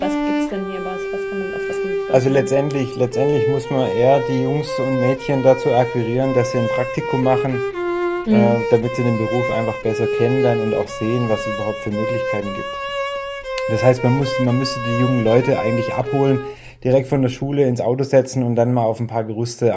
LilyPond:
\new Staff \with { instrumentName = "violin" } { \time 4/4 \tempo 4 = 116 d'4 g'2.~ | g'2 a'4 ais'4~ | ais'4 c''4 ais'2 | c''4. ais'8 gis'8 g'8 f'4 |
ais'4 c''2 gis'4~ | gis'4 cis''2 c''4 | cis''2 c''4 ais'8 c''8 | cis''4. c''16 ais'16 c''4 gis'4 | }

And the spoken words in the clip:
Was gibt's denn hier? Was, was kann man, auf was kann man sich Also letztendlich, letztendlich muss man eher die Jungs und Mädchen dazu akquirieren, dass sie ein Praktikum machen, mhm. äh, damit sie den Beruf einfach besser kennenlernen und auch sehen, was es überhaupt für Möglichkeiten gibt. Das heißt, man muss, man müsste die jungen Leute eigentlich abholen, direkt von der Schule ins Auto setzen und dann mal auf ein paar Gerüste.